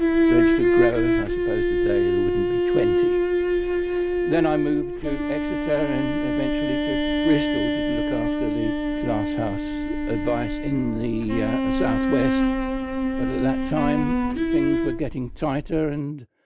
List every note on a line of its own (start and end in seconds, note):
0.00 0.60 E4
0.60 0.91 F4
0.94 1.25 E4
1.26 5.01 F4
5.02 11.27 D4
11.27 13.75 C4
13.75 14.36 B3
14.36 14.98 E4